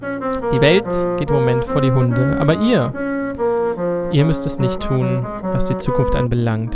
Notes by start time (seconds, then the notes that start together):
0.01 C#4
0.20 C4
0.41 A#3
0.84 F3
1.26 A#3
1.66 C4
2.09 C#4
2.49 G#3
2.92 C#4
3.37 A#3
3.75 F3
4.15 C#3
4.57 F#3
4.78 G#3
4.99 F#3
5.22 G#3
5.41 F#3
5.85 B3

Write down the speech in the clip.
Die Welt geht im Moment vor die Hunde, aber ihr, ihr müsst es nicht tun, was die Zukunft anbelangt.